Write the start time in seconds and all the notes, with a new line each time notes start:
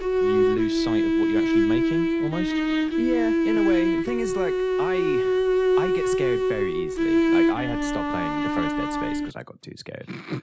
0.00 F#4
0.57 E4
2.31 D#4
2.90 E4
4.05 F#4
6.96 E4
7.55 D4